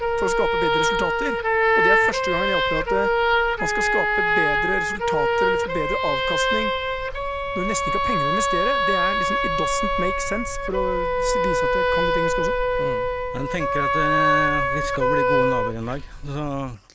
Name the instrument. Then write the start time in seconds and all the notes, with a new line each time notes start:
oboe
0.00 A#4
1.43 A4
2.12 C5
2.86 A#4
3.57 G#4
4.99 A#4
5.68 C5
7.14 C#5
10.72 B4
13.58 C#5
14.99 B4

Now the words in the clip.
for å skape bedre resultater. Og det er første gangen jeg opplevde at eh, man skal skape bedre resultater eller få bedre avkastning når du nesten ikke har penger å investere. Det er liksom It doesn't make sense, for å vise at jeg kan litt engelsk også. Jeg tenker at uh, vi skal bli gode naboer en dag. Så